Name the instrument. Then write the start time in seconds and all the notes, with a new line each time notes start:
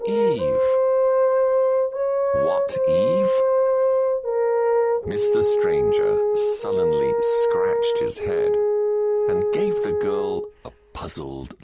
horn
0.00 A#4
0.38 C5
1.92 C#5
2.70 C5
4.24 A#4
5.03 G#4
6.59 A#4
8.17 G#4